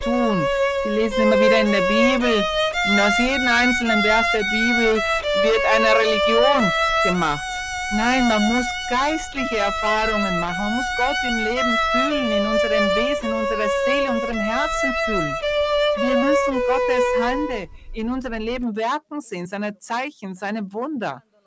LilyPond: \new Staff \with { instrumentName = "violin" } { \time 4/4 \tempo 4 = 109 cis''2 c''4 cis''4 | dis''4 f''4 fis''4 f''4 | fis''4 e''8 d''8 cis''4 d''4 | e''4 fis''2.~ |
fis''4 e''2 fis''4~ | fis''4 e''4 d''2 | cis''2 e''2 | d''4 cis''4 b'2 | }